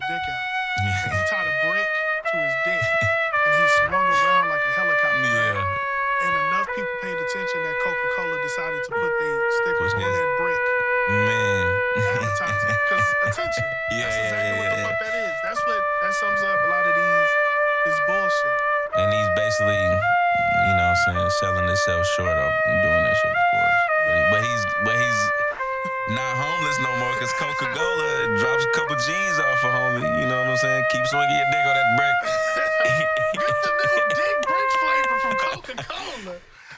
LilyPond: \new Staff \with { instrumentName = "trumpet" } { \time 4/4 \tempo 4 = 54 fis''4 dis''4 e''4 d''8 cis''8 | d''4 cis''4 b'2 | ais'4 b'2 d''4 | e''2 d''2~ |
d''4 dis''4 f''4 d''4 | dis''4 f''8 dis''8 d''4 c''4~ | c''4 ais'4 d''4 dis''4 | f''4 dis''4 d''4 c''4 | }